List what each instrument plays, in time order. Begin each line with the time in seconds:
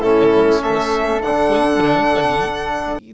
0.00 bassoon A2, trombone C#4, flute E4, violin A4
0.62 bassoon A3, flute A4, violin E5
1.21 bassoon D3, trombone D4, violin F#5